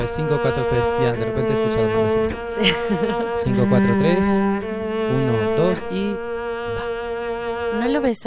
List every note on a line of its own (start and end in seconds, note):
0.00 1.14 A#3
1.15 2.30 A3
2.32 3.46 A#3
3.46 4.61 G3
4.62 5.77 A3
5.77 8.08 A#3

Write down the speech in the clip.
vez, 5, 4, 3. Ya, de repente he escuchado mal, lo siento. Sí. 5, 4, 3. 1, 2 y va. ¿No lo ves